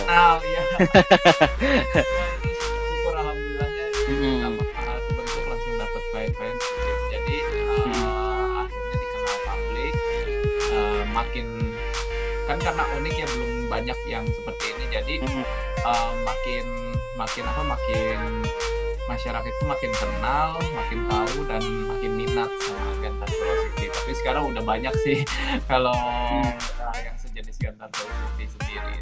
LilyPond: \new Staff \with { instrumentName = "violin" } { \time 4/4 \tempo 4 = 76 ais'8 c''8 cis''4 c''4 ais'4 | gis'2 ais'2 | b'4 ais'8 gis'8 fis'4 b'4 | ais'4 gis'4 ais'2~ |
ais'2. c''4~ | c''2 cis''8 c''8 ais'4 | c''2 ais'8 f'8 g'4~ | g'4. a'8 ais'4. a'8 | }